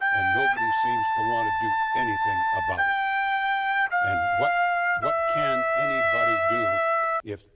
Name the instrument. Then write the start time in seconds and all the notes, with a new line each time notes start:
trumpet
0.00 G5
0.56 A5
2.77 G5
3.90 F5
5.01 E5